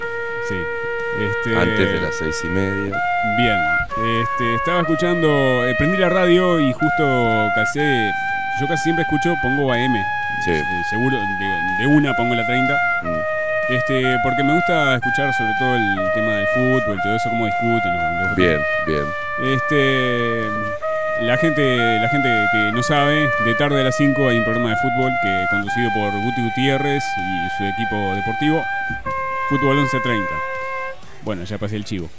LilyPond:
\new Staff \with { instrumentName = "trumpet" } { \time 4/4 \tempo 4 = 62 ais'2. f''4 | cis''4 dis''2 f''4 | g''2 gis''2~ | gis''8 f''4 dis''4 f''4 g''8~ |
g''8 dis''4 f''4. dis''8 d''8~ | d''4. dis''4 f''4 d''8~ | d''8 dis''4 f''4 g''4.~ | g''2 c''2 | }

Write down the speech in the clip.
Sí. Este, Antes de las 6 y media. Bien. Este, estaba escuchando, eh, prendí la radio y justo calcé. Yo casi siempre escucho, pongo AM. Sí. Eh, seguro, de, de una pongo la 30. Mm. Este, porque me gusta escuchar sobre todo el tema del fútbol, todo eso, cómo discuten los, los- Bien, bien. Este, la gente, la gente que no sabe, de tarde a las 5 hay un programa de fútbol que conducido por Guti Gutiérrez y su equipo deportivo, Fútbol 1130. Bueno, ya pasé el chivo.